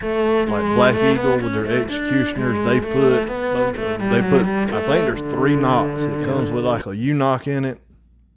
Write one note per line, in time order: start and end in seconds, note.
0.01 0.47 A3
0.47 0.93 G#3
0.93 1.15 A3
1.15 1.39 B3
1.40 1.64 C#4
1.64 1.88 A3
1.88 2.35 D4
2.36 2.83 G#3
2.83 3.27 A3
3.27 3.74 B3
3.76 3.99 A3
3.99 4.21 G3
4.21 4.44 F#3
4.44 4.67 G3
4.70 5.12 A3
5.12 6.76 D3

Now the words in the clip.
like Black Eagle with their executioners, they put Both of them. they put I think there's three nocks. It comes with like a U nock in it,